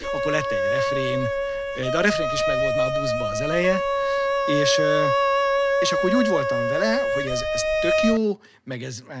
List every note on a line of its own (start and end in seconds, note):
0.02 1.82 C#5
1.82 3.63 D#5
3.63 7.26 C#5
7.26 8.17 D#5